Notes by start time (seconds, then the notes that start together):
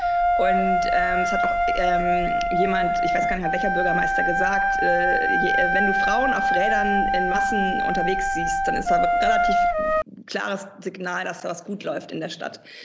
0.00 F5
3.41 G5
8.85 F5
9.72 D#5